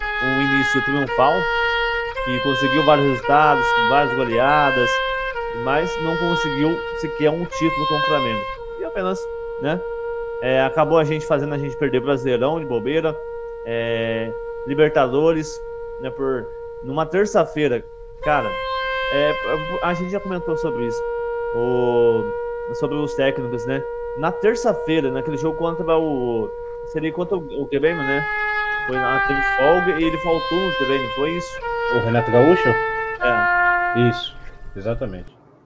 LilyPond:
\new Staff \with { instrumentName = "oboe" } { \time 4/4 \tempo 4 = 56 gis'4 ais'4 c''4 ais'4 | c''4 ais'2 c''4 | ais'1~ | ais'1~ |
ais'4 c''2 ais'4~ | ais'1~ | ais'2 gis'4 g'4 | c''4. ais'8 a'4 f'4 | }